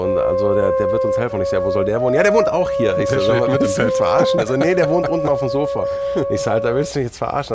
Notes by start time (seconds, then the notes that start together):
0.00 C5
1.27 C#5
1.91 D#5
2.54 C#5
3.80 C5
4.43 C#5